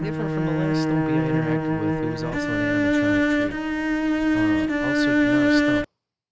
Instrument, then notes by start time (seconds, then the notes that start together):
cello
0.00 D#3
2.32 D4
3.51 D#4
4.68 D4